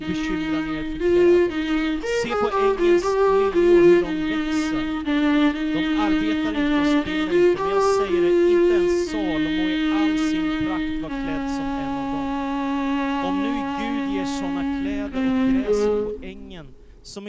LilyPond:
\new Staff \with { instrumentName = "viola" } { \time 4/4 \tempo 4 = 119 dis'2 f'4 dis'4 | ais'8 gis'8 g'8 f'8 g'4 f'4 | dis'2 d'4 dis'4~ | dis'4 d'4 dis'8 f'8 g'4 |
f'2 dis'2~ | dis'2 cis'2~ | cis'1~ | cis'2 c'4 gis4 | }